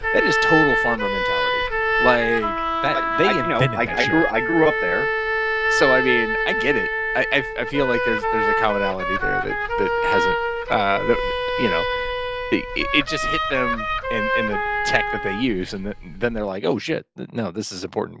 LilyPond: \new Staff \with { instrumentName = "oboe" } { \time 4/4 \tempo 4 = 124 a'2 b'4. a'8~ | a'8 gis'8 e'2. | gis'4 a'2.~ | a'1 |
b'4 a'4 b'8 cis''8 fis'8 gis'8 | ais'2 b'2~ | b'2~ b'8 cis''8 dis''4 | cis''8 dis''8 c''4 gis'2 | }